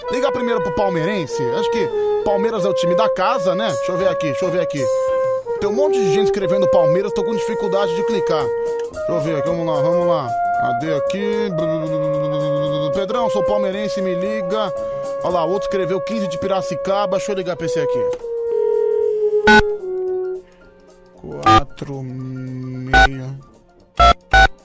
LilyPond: \new Staff \with { instrumentName = "horn" } { \time 4/4 \tempo 4 = 94 b'2 ais'4 gis'8 ais'8 | c''4 cis''2~ cis''8 c''8~ | c''8 ais'16 gis'16 g'4 c''4 ais'4~ | ais'2 dis''8 cis''8 c''4 |
f''4 cis''8 ais'8 dis''8 cis''4.~ | cis''8 c''4 cis''2~ cis''8~ | cis''2.~ cis''8 b'8~ | b'8 ais'4. gis'4 fis'4 | }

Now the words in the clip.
Ligar primeiro pro palmeirense. Acho que Palmeiras é o time da casa, né? Deixa eu ver aqui, deixa eu ver aqui. Tem um monte de gente escrevendo Palmeiras, tô com dificuldade de clicar. Deixa eu ver aqui, vamos lá, vamos lá. Cadê aqui? Pedrão, sou palmeirense, me liga. Olha lá, outro escreveu 15 de Piracicaba. Deixa eu ligar pra esse aqui. 4, meia.